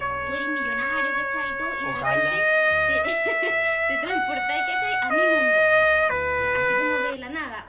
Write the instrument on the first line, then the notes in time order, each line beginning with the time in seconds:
trumpet
0.00 C#5
2.03 D#5
3.03 E5
4.09 F#5
5.09 D#5
6.09 B4